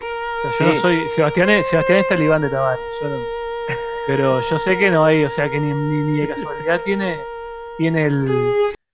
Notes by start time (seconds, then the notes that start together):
0.01 A#4
1.41 C5
2.35 A#4
8.27 G#4